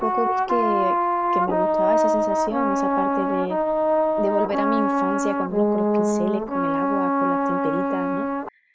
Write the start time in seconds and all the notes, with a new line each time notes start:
0.00 F#4
0.49 F4
1.50 D#4
2.50 C#4
3.49 D#4
4.51 C#4
5.50 G#3
6.47 C#4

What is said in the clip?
poco vi que, que me gustaba esa sensación, esa parte de, de volver a mi infancia con, con, los pinceles, con el agua, con las temperitas, ¿no?